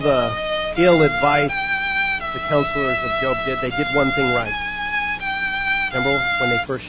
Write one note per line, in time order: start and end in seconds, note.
0.00 0.74 D#5
0.75 1.48 F5
1.48 2.20 G5
2.20 3.68 E5
3.70 4.44 F5
4.44 5.19 G#5
5.20 5.91 G5
5.91 6.65 F5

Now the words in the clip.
the ill advice the counselors of Job did, they did one thing right. Remember when they first